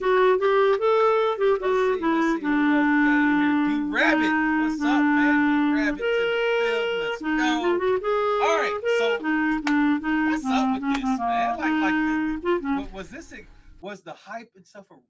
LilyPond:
\new Staff \with { instrumentName = "clarinet" } { \time 4/4 \tempo 4 = 150 fis'4 g'4 a'4. g'8 | fis'4 e'4 d'2~ | d'2 dis'2 | d'2. ais'4~ |
ais'2 dis'4 f'8 fis'8 | gis'2 ais'4 dis'4 | d'4 dis'4 c'4 cis'8 c'8 | ais4 dis'2 f'8 cis'8 | }